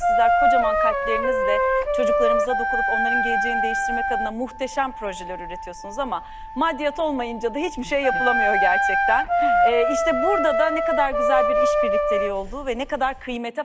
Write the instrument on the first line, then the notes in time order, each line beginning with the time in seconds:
flute
0.00 F5
0.62 D#5
0.91 C#5
1.22 C5
1.85 D5
2.48 G5
4.31 A5
8.01 G5
9.28 F5
9.70 E5
11.10 D5